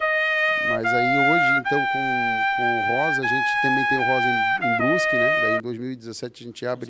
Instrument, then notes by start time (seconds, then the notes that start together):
trumpet
0.00 D#5
0.83 F5
1.64 G5
3.22 G#5
3.99 G5
4.61 F5
4.79 D#5